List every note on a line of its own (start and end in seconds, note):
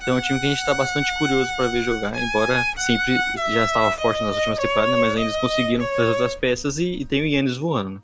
0.00 2.12 F#5
2.13 2.74 G#5
2.76 3.36 F#5
3.36 3.97 E5
3.97 4.58 D#5
4.58 5.16 C#5
5.16 5.76 D#5
5.79 6.40 C#5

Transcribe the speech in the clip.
Então é um time que a gente tá bastante curioso para ver jogar, embora sempre já estava forte nas últimas temporadas, né? Mas ainda eles conseguiram trazer outras peças e, e tem o Yannis voando, né?